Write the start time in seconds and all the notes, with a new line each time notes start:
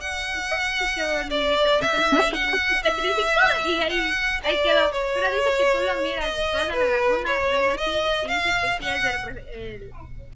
0.00 F#5
1.30 D5
1.81 E5
2.33 F#5
2.83 E5
3.89 F#5
4.43 D5
4.92 C#5
6.20 D#5
6.72 B4
7.26 C#5
7.77 D#5
8.27 F5
8.81 F#5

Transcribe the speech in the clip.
y ¡pum! Se quedó dormidito. Entonces ahí se petrificó y ahí, ahí quedó. Pero dice que tú lo miras, vas a la laguna, ves así y dice que sí es el, re- el-